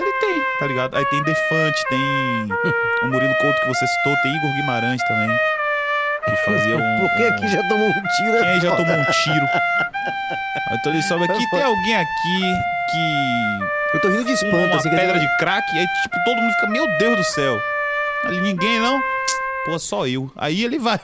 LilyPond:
\new Staff \with { instrumentName = "trumpet" } { \time 4/4 \tempo 4 = 97 c''4. cis''8 dis''4 c''4 | ais'4 dis''4 f''4 g''4 | f''8 dis''8 d''4 dis''4 f''4 | g''4 f''4 e''4 f''4 |
g''2 a''2 | f''2 d''4 dis''4 | f''4 g''4 f''4 dis''4 | d''2 c''2 | }